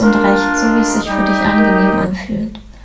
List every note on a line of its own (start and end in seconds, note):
0.00 0.52 A#3
0.00 1.05 D4
0.00 1.03 F4
0.00 1.03 A#4
0.55 1.06 G#3
1.03 1.55 G3
1.03 2.07 D#4
1.03 2.07 G4
1.03 2.06 D#5
1.55 2.06 D#3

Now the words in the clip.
und rechts, so wie es sich für dich angenehm anfühlt.